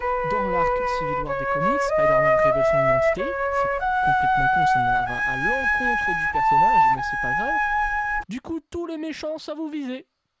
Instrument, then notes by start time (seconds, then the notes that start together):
flute
0.00 B4
1.26 C#5
1.88 D#5
2.51 E5
3.18 C#5
3.79 F#5
5.06 G#5
6.32 A5
6.96 G#5